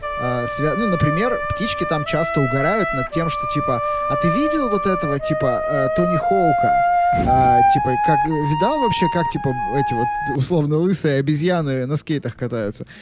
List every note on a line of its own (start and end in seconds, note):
0.01 2.05 D5
2.05 3.08 E5
3.11 5.18 D5
5.18 6.20 D#5
6.20 7.24 F5
7.24 7.75 G5
7.75 8.27 G#5
8.29 9.33 A#5
9.33 10.35 G#5